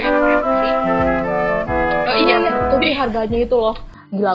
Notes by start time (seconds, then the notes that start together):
0.00 B3 D4 G4 D5
0.20 F4
0.40 C4 E4 E5
0.83 F3 A4
1.05 G#4
1.22 B3 A4 D5
1.47 A3
1.65 E3 B3 G#4 E5
1.88 D5
2.07 A3 E4 C#5
2.46 G#3 B3 B4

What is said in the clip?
enak-enak sih. Oh iya, iya, bener tapi harganya itu loh. Gila